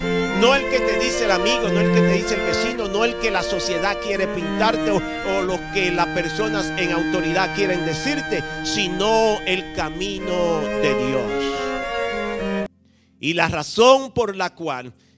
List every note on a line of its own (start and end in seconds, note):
0.00 0.27 F3
0.00 0.55 C4
0.00 0.28 A4
0.00 0.54 F5
0.28 0.56 G3
0.28 0.54 A#4
0.54 1.12 A3
0.54 4.39 F4
0.54 1.36 C5
0.54 1.09 C5
1.11 1.64 A#3
1.11 1.64 D5
1.37 1.64 A#4
1.64 2.19 F3
1.64 2.21 A4
1.64 2.19 C5
2.19 2.75 A3
2.19 2.74 C5
2.19 2.76 F5
2.74 4.12 A#3
2.74 10.17 A#4
2.74 4.40 D5
4.13 4.39 G#3
4.39 4.67 G3
4.39 5.22 D#4
4.39 4.95 D#5
4.72 4.97 D#3
4.97 5.48 A#3
4.97 5.47 F5
5.23 5.50 D4
5.47 10.16 D#3
5.47 10.71 D#4
5.47 10.15 G5
10.18 11.28 G#3
10.18 11.27 C5
10.18 11.27 D#5
10.71 11.81 G#4
11.27 11.55 C#4
11.27 12.65 C#5
11.27 12.37 F5
11.56 11.82 C4
11.82 12.10 A#3
11.82 12.66 A#4
12.10 12.38 G#3
12.37 12.66 G3
12.37 12.65 D#5